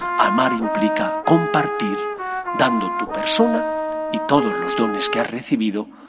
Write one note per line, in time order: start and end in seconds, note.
0.00 0.60 F4
0.62 1.24 D#4
1.24 2.17 G#4
2.18 2.45 F#4
2.45 3.06 F4
3.09 4.33 D#4
4.36 5.25 G#4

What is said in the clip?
Amar implica compartir, dando tu persona y todos los dones que has recibido